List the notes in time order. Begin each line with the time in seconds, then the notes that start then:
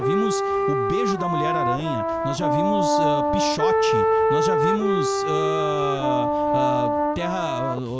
0.00 G4
1.18 F4
1.79 E4
2.38 D4
3.58 A4
4.79 G4
5.99 D4
7.17 E4